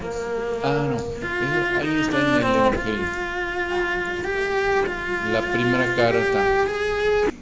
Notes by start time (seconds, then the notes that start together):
0.01 A#3
1.22 F4
1.83 D#4
2.12 D4
2.42 C4
2.75 F4
4.24 G4
4.86 F4
6.07 G4
6.66 G#4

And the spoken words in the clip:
lo suyo. Ah, no. Eso ahí está en el Evangelio. Ah, entonces, ¿cuál es Fernando? La primera carta.